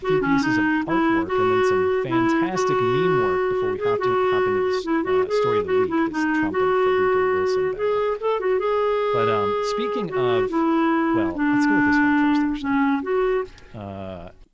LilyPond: \new Staff \with { instrumentName = "clarinet" } { \time 4/4 \tempo 4 = 143 fis'8 cis'8 dis'4 e'4 fis'4~ | fis'4 e'4 fis'2~ | fis'4 gis'8 fis'2 e'8 | fis'8 gis'4 fis'8 e'8 dis'4 fis'8~ |
fis'2~ fis'8 gis'4 a'8 | fis'8 gis'2.~ gis'8 | fis'4 e'2 d'4~ | d'2 cis'4 fis'4 | }